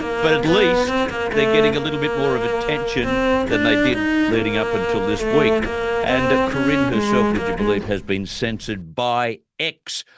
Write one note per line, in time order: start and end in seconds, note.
0.00 0.43 A#3
0.47 0.87 B3
0.87 1.09 C4
1.09 1.31 A#3
1.32 1.73 A3
1.73 3.03 A#3
3.03 3.46 C4
3.50 3.93 D4
3.93 4.33 D#4
4.33 5.19 A#3
5.19 5.63 A3
5.64 6.07 A#3
6.08 6.51 C4
6.52 6.92 C#4
6.92 7.35 G#3
7.36 7.58 A#3
7.59 7.80 G#3